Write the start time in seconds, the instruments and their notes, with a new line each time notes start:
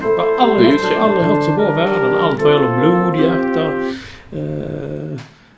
0.00 tuba A3, trombone E4, horn A4, trumpet C5
0.40 tuba G3
0.80 tuba F#3, trombone D4
1.21 tuba D3
1.58 tuba G3, horn G4, trumpet A#4
2.37 tuba A3, trombone C4, horn F4, trumpet A4
2.77 tuba A#3
3.17 tuba C4, trumpet G4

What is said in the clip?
Jag har aldrig, haft, aldrig haft så bra värden. Allt vad gäller blod, hjärta, eh,